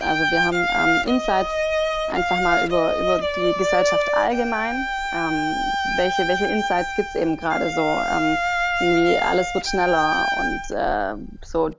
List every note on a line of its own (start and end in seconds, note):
0.00 0.52 G5
0.52 1.05 F5
1.07 2.14 D#5
2.15 2.68 F5
2.70 3.21 D#5
3.21 4.28 D5
4.31 7.49 G5
7.49 9.63 F5
9.65 10.72 G5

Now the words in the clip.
Also wir haben ähm, Insights einfach mal über, über die Gesellschaft allgemein. Ähm, welche, welche Insights gibt es eben gerade so? Ähm, irgendwie alles wird schneller und äh, so